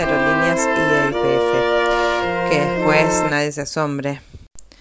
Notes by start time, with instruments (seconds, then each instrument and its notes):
0.00 tuba C4, horn E4, oboe G4, violin C5
0.56 oboe A4
1.10 tuba A#3, horn F4, oboe A#4, violin D5
2.20 tuba F3, violin C5
2.75 horn D#4, oboe A4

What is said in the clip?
aerolíneas y de IPF. Que después nadie se asombre.